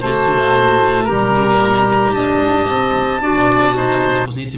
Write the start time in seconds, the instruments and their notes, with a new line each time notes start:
0.00 bassoon A3, clarinet F#4, oboe C5, flute A5
1.04 clarinet G4, oboe A#4, flute A#5
1.10 bassoon G3
2.12 bassoon D4, oboe D#5, flute A5
2.68 bassoon C4
3.20 bassoon D4, clarinet F#4, oboe D5
3.75 bassoon D#4, oboe C5